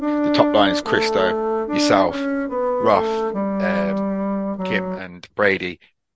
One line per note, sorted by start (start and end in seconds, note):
0.00 0.83 D4
0.84 1.67 A3
1.67 2.08 D4
2.08 2.49 C#4
2.49 2.91 B3
2.92 3.33 A3
3.33 4.57 G3
4.57 4.99 F#3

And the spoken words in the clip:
the top line is Christo, yourself, Ruff, um, Kim, and Brady.